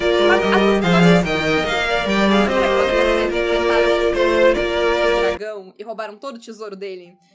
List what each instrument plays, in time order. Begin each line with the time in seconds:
0.00 cello A#3, viola F4, violin A#4 D5
0.18 cello G#3
0.39 cello G3, viola G4, violin D#5
0.81 cello F3, viola G#4, violin C5 F5
1.01 violin D5
1.23 cello D#3, viola A#4, violin D#5 G5
1.65 cello A#3, violin F5
1.88 violin D5
2.05 cello G3, violin G5
2.29 viola G#4, violin F5
2.46 cello C4, viola G4, violin C5 D#5
2.67 cello A#3
2.90 cello A3, viola F4
3.29 cello A#3, violin A#4 D5
4.13 cello A3, violin C5
4.53 cello A#3, violin A#4 D5